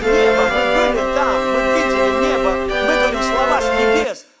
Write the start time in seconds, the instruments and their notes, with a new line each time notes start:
0.00 cello A3, viola A4, violin C5 F5
0.48 cello B3, viola G4, violin D5
0.95 cello C4, violin C5 E5
2.68 cello B3, violin D5 G5
3.13 cello C4, violin C5 E5
3.38 cello B3
3.58 cello A3, viola A4, violin F5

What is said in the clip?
неба, мы были там, мы видели небо, мы говорим слова с небес